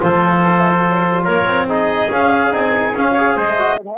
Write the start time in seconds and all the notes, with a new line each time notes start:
0.00 F3 F4 A4 C5
1.24 A#3 A#4 C#5
1.45 C4
1.68 D#4 G#4 D#5
2.09 C#4 F5
2.51 C4 D#4 G#5
2.94 C#4 F5
3.12 G#4 C#5
3.36 G#3 C5 D#5
3.58 F#4